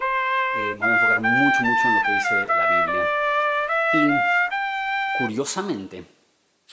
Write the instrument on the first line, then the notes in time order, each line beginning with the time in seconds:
trumpet
0.00 C5
0.81 F5
1.22 G5
1.63 A5
2.03 G5
2.24 F5
2.47 E5
2.87 D5
3.68 E5
4.07 F5
4.50 G5